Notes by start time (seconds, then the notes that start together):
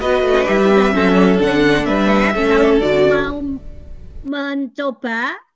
0.00 B3 F#4 B4 D#5
0.21 A3
0.46 G3 G4 E5
0.92 F#3 C#4 A4
1.37 D3 D4 F#5
1.85 G3 B4 E5
2.34 A3 C#4 A4
2.80 D3 F#4 D5